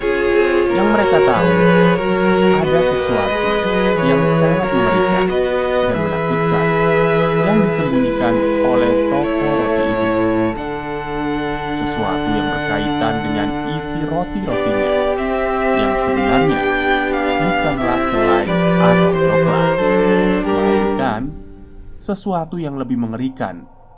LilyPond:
<<
  \new Staff \with { instrumentName = "violin" } { \time 4/4 \tempo 4 = 91 cis''1 | dis''2 cis''2 | dis''4 e''2. | b'2 cis''2 |
fis''1~ | fis''2 d''4 e''4~ | e''8 f''8 g''4 f''4 e''4 | d''4 c''2 ais'4 | }
  \new Staff \with { instrumentName = "violin" } { \time 4/4 gis'4 ais'4 b'4 ais'4 | b'2. ais'4 | b'1~ | b'2 a'2~ |
a'1~ | a'2 g'2~ | g'2.~ g'8 a'8 | b'4 c''8 ais'8 a'4 g'4 | }
  \new Staff \with { instrumentName = "viola" } { \time 4/4 f'4. fis'8 gis'4 fis'4~ | fis'4 gis'2 fis'4~ | fis'4 gis'2. | e'1 |
d'1~ | d'2. c'4~ | c'4 d'2 e'8 f'8 | g'2 d'2 | }
  \new Staff \with { instrumentName = "cello" } { \time 4/4 cis'8 c'8 ais4 f4 fis4 | b8 ais8 gis8 fis8 e4 fis4 | b4 e2. | gis2 a4 a,4 |
d1~ | d2 b4 c'4~ | c'4 b2 c'4 | f4 e4 fis4 g4 | }
>>